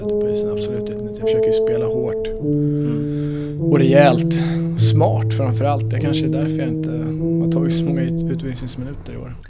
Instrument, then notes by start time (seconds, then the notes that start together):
tuba
0.00 G#3
1.20 A3
2.40 D3
3.59 E3
4.77 A2
5.98 D#3
7.18 E3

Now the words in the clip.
ute på isen. Absolut inte. Jag försöker ju spela hårt. Mm. Och rejält. Smart framförallt. Det kanske är därför jag inte har tagit så många utvisningsminuter i år.